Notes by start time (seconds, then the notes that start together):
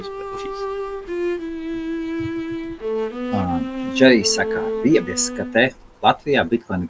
0.00 G4
1.07 F4
1.39 E4
2.80 A3
3.10 B3
3.49 C4
4.20 A3
4.90 B3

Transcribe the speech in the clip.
izpētījis. Uh, Džerijs saka, riebies, ka te Latvijā bitkoina